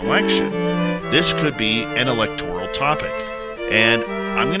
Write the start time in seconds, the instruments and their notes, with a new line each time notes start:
0.00 cello G3, viola C#4, violin E4 A4
0.50 cello F3, viola D4, violin A4 D5
0.75 violin B4
0.99 cello E3, viola G4, violin C#5 E5
1.49 cello D3, viola A4, violin D5 F5
2.53 cello A3, violin C5 E5
3.55 cello A#3, viola F4, violin A#4 D5
4.05 cello G3, viola G4, violin E5